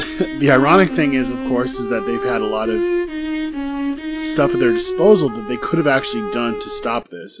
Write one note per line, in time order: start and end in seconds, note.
0.00 0.44 D#4
0.45 0.87 D4
0.87 1.73 C4
1.73 2.61 G4
2.64 3.08 F4
3.08 3.52 D#4
3.52 3.96 C#4
3.97 4.40 D#4
4.40 4.83 F4
4.83 5.27 F#4
5.27 7.03 G#4